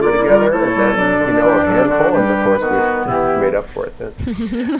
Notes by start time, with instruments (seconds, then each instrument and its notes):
0.00 bassoon A#3, clarinet F4, oboe D5, flute D5
0.15 clarinet E4
0.25 bassoon G3, clarinet F4, oboe A#4
0.49 bassoon A3, clarinet E4, oboe A4, flute C#5
0.75 bassoon G3
0.95 bassoon F#3, clarinet D4, flute D5
1.18 bassoon D3
1.41 bassoon E3, oboe G4
1.65 bassoon F#3, oboe A4
1.87 bassoon D3, oboe F#4
2.12 bassoon G3, oboe G4, flute B4
2.59 bassoon D#3, clarinet B3, oboe F#4
3.06 bassoon E3, oboe E4, flute G4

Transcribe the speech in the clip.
were together, and then, you know, a handful, and of course we've made up for it since.